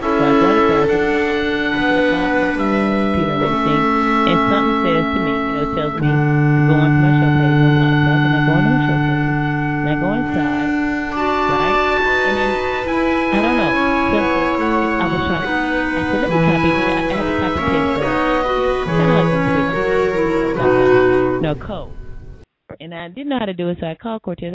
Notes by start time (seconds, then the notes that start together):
0.00 C#4 E4 A4 E5
0.87 D4 F#5
1.71 B3 B4
2.56 G3 E5
3.42 A3 C#4 A4
5.99 D3 D4 F#5
10.28 D4
11.11 F#4 D5 A5
12.00 D#4 B4
12.84 E4 G#5
13.30 D#4
13.72 C#4 C#5
14.16 B3
14.57 A3 F#5
14.99 F#3
15.42 B3 D#4 B4
16.27 E3 E4 G#5
16.73 F#3
17.12 G#3 D#4 E5
17.56 A#3 C#4 C#5
18.00 B3 D#4 D#5
18.43 F#4 B4
18.86 E3 G#4 C#5
19.30 C#4
19.71 F#3 F#4 A#4
20.13 E4
20.55 B2 D#4 F#4 B4